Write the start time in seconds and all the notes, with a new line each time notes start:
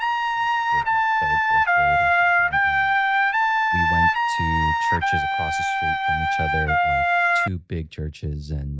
0.00 A#5
0.85 A5
1.66 F5
2.51 G5
3.33 A5
4.14 A#5
5.00 G5
6.67 F5